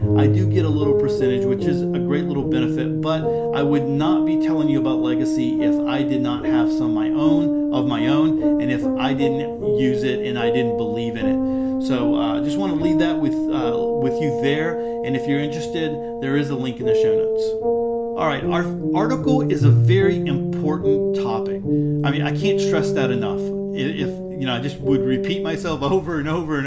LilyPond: \new Staff \with { instrumentName = "tuba" } { \time 4/4 \tempo 4 = 75 gis,4 gis8 g8 f4 dis4 | ais4 dis'2 d'4 | dis'4 d'4 dis'8 d'8 c'8 ais8 | gis4 ais4 c'4 d'4 |
dis'4 ais2.~ | ais4 a4 ais4 f8 dis8 | d8 ais,8 f4 g4 d4 | g2 fis4 g4 | }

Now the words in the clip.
I do get a little percentage, which is a great little benefit, but I would not be telling you about Legacy if I did not have some my own of my own and if I didn't use it and I didn't believe in it. So I uh, just want to leave that with uh, with you there. And if you're interested, there is a link in the show notes. All right, our article is a very important topic. I mean, I can't stress that enough. If, you know, I just would repeat myself over and over and